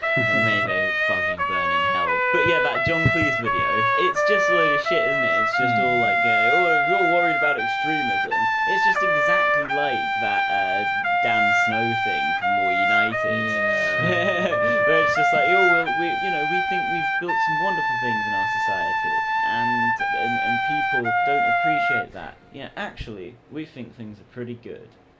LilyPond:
\new Staff \with { instrumentName = "trumpet" } { \time 4/4 \tempo 4 = 87 e''4 dis''4 cis''4 b'4 | e''4 cis''4 d''4 e''4 | f''2. g''4 | a''4 d''4 g''2 |
f''4 g''4 f''4 dis''4~ | dis''4 d''4 f''4 g''4~ | g''4 a''2.~ | a''4 g''4. f''4. | }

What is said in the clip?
and may they fucking burn in hell. But yeah, that John Cleese video, it's just a load of shit, isn't it? It's just Hmm. all like, uh, oh, if you're worried about extremism, it's just exactly like that uh, Dan Snow thing from More United. Yeah. Where it's just like, oh, well, we, you know, we think we've built some wonderful things in our society, and and, and people don't appreciate that. Yeah, actually, we think things are pretty good.